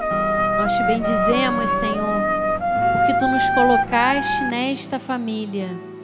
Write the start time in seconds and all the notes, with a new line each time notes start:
0.00 D#5
0.65 F5
1.00 D#5
1.32 C#5
1.93 D#5
2.59 F5
3.20 G5
3.90 G#5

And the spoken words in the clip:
Nós te bendizemos, Senhor, porque Tu nos colocaste nesta família